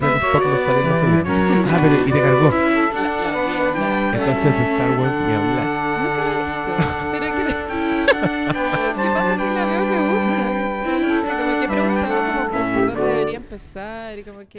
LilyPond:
<<
  \new Staff \with { instrumentName = "trumpet" } { \time 4/4 \tempo 4 = 144 e''4 d''2 cis''4 | b'4 d''4 e''4 fis''4~ | fis''4 g''4 e''2 | fis''1~ |
fis''2~ fis''8 g''4 fis''8~ | fis''8 g''4 a''4 g''4.~ | g''2. fis''4 | e''8 fis''16 g''16 fis''4 e''4 d''4 | }
  \new Staff \with { instrumentName = "saxophone" } { \time 4/4 b'8 cis''4 b'4. ais'4 | fis'4 b'4. a'4. | b'2 a'2~ | a'1~ |
a'1~ | a'8 b'4 c''4 b'4.~ | b'2~ b'8 a'4. | b'4 a'4. g'8 fis'4 | }
  \new Staff \with { instrumentName = "viola" } { \time 4/4 b8 fis'4. g'8 e'8 cis'8 d'16 e'16 | d'4 fis'4 e'4 d'4~ | d'2 cis'2 | d'1~ |
d'2~ d'8 e'4 d'8~ | d'1~ | d'2 e'4 d'4~ | d'2 cis'4 a4 | }
  \new Staff \with { instrumentName = "cello" } { \time 4/4 gis8 ais8 b4 e4 fis4 | b,4 b4 cis'4 d'4 | b4 g4 a8 g8 a4 | d1~ |
d4. d'4 cis'4 d'8~ | d'8 b8 a8 g8 fis8 g4.~ | g2 c'8 cis'8 d'4 | g4 a4 a,4 d4 | }
>>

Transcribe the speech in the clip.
creo que Spock no sale en la segunda. Ah, pero y te cargó. La, la vi, anda. weón. Entonces de Star Wars ni hablar. Nunca la he visto, pero ¿qué, ¿qué pasa si la veo y me gusta? ¿cachai? No sé, como que he preguntado como co- por dónde debería empezar y como que...